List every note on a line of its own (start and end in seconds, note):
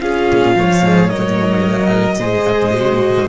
0.00 0.55 C#4
0.00 0.82 F4
0.00 0.56 G#4
0.00 1.09 F5
0.55 1.09 F3
0.55 1.88 C#5
0.82 1.09 G#4
1.09 2.19 F#3
1.09 2.18 A#4
1.09 3.27 D#5
1.88 2.15 A#4
2.19 3.27 G#3
2.19 2.72 G#4
2.19 3.27 C5
2.72 3.27 F#4